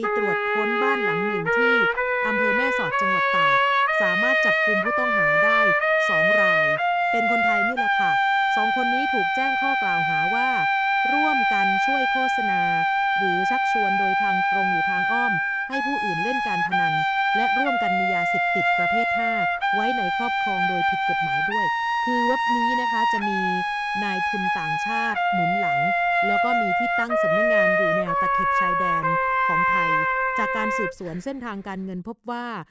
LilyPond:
\new Staff \with { instrumentName = "trumpet" } { \time 4/4 \tempo 4 = 62 gis'4. ais'8 b'4 cis''4 | dis''4 d''4 dis''4 f''4 | g''1~ | g''1~ |
g''16 gis''4 g''4 f''4.~ f''16~ | f''16 g''2 ais''4.~ ais''16 | gis''2 f''2 | dis''4 cis''4 c''2 | }